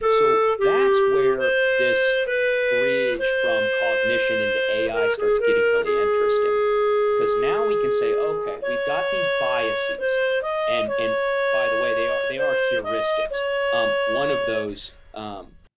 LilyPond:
\new Staff \with { instrumentName = "clarinet" } { \time 4/4 \tempo 4 = 131 a'4~ a'16 g'4.~ g'16 c''4~ | c''4 b'2 c''4~ | c''2~ c''8. ais'8 gis'8 ais'16~ | ais'8. gis'2.~ gis'16~ |
gis'2~ gis'8. cis''4~ cis''16~ | cis''4.~ cis''16 c''4 dis''4 cis''16~ | cis''2. c''4 | dis''4 cis''2. | }